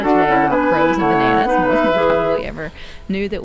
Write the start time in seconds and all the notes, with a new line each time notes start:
0.00 D4 F#4 A4 F#5
0.27 C#4 E4
0.48 B3 D4 B4 G#5
0.72 E4
0.98 A3 C#5 F#5
1.44 B3 D#4 B4
1.67 E5
1.93 E3 G#4